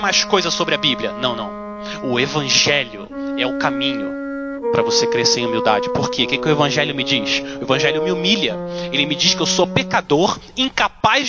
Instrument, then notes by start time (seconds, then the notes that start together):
bassoon
0.00 G#3
3.09 C#4
4.61 A#3
5.38 B3
6.16 B2
6.92 C#3
7.69 D#3
8.48 F3
9.23 F#3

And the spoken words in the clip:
mais coisas sobre a Bíblia. Não, não. O evangelho é o caminho para você crescer em humildade. Por quê? O que, que o Evangelho me diz? O Evangelho me humilha. Ele me diz que eu sou pecador, incapaz